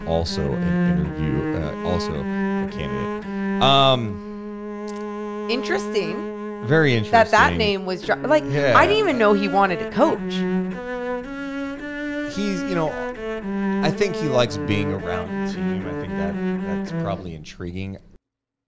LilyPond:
\new Staff \with { instrumentName = "cello" } { \time 4/4 \tempo 4 = 112 gis8 g8 f4 dis4 gis4 | g4 gis4 g4 gis4~ | gis1~ | gis2. cis4~ |
cis4 cis'4 a8 gis8 fis4 | b4 cis'4 d'4 cis'4 | b8 a8 g4 a4 d4 | a8 g8 fis8 d8 g8 fis8 g8 e8 | }